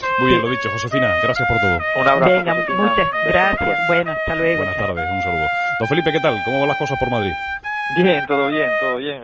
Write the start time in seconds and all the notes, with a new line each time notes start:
0.02 C5
0.44 C#5
0.91 D#5
1.35 F5
1.79 D#5
2.21 F5
2.47 D#5
2.67 C#5
3.12 D#5
3.57 F5
4.05 D#5
4.96 F5
5.81 G5
7.62 G#5
8.04 G5
8.30 F5
8.51 D#5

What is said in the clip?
Muy bien, lo dicho, Josefina, gracias por todo. Un abrazo. Venga, muchas gracias. Bueno, hasta luego. Buenas tardes, un saludo. Don Felipe, ¿qué tal? ¿Cómo van las cosas por Madrid? Bien, todo bien, todo bien.